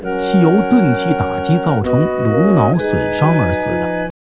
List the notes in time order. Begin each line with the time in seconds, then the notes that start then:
0.00 F#3 C#4 A#4 F#5
1.82 B3 F#4 D#5
2.28 A#3 C#4
2.73 G#3 D#4 B4 G#5
3.20 F#3
3.68 F3